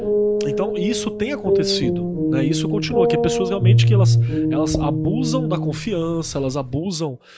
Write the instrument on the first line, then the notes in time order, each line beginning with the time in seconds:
tuba
0.00 G#3
1.45 G3
1.81 F3
2.13 D#3
2.92 A#3
3.60 A#2
4.28 D#3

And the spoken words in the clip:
Então, isso tem acontecido, né? Isso continua, que é pessoas realmente que elas, elas abusam da confiança, elas abusam